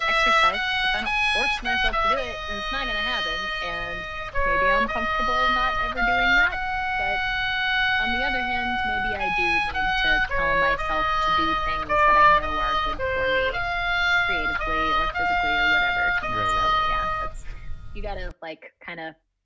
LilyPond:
\new Staff \with { instrumentName = "oboe" } { \time 4/4 \tempo 4 = 111 e''4 fis''4 gis''4 fis''8 e''8 | dis''1 | cis''4 dis''2 f''4 | fis''1~ |
fis''4 gis''4 fis''4 cis''4 | dis''2 d''4 dis''4 | c''4 f''2 dis''4 | f''2 dis''2 | }